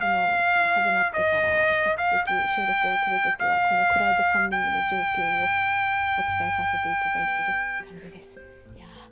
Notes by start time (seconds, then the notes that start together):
0.00 F5
1.13 D#5
1.97 F5
2.26 G5
3.39 F5
4.51 G5